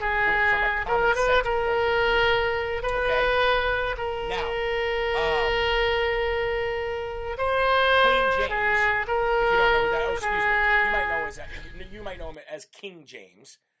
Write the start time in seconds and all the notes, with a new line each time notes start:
0.00 G#4
0.87 A#4
1.15 B4
1.44 A#4
2.82 B4
3.97 A#4
7.37 C5
8.49 G#4
9.07 A#4
10.21 G#4